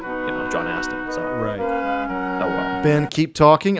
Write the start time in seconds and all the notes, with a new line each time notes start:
0.00 B2 D#4 F#4 B4
1.05 B3 D#5
1.56 A#3 C#4 B4 F5
1.82 G#3
2.07 F#3 A#4 F#5